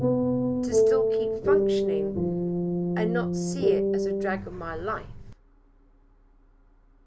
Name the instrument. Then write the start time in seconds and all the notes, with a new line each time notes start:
tuba
0.00 B3
0.70 A3
1.44 G3
2.16 F3
3.60 G3